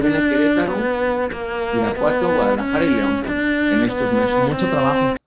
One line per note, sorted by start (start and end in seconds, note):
0.02 0.66 D4
0.66 1.30 B3
1.31 1.95 A#3
1.95 2.58 B3
2.58 3.23 C#4
3.27 3.87 D4
3.87 4.51 B3
4.51 5.16 C4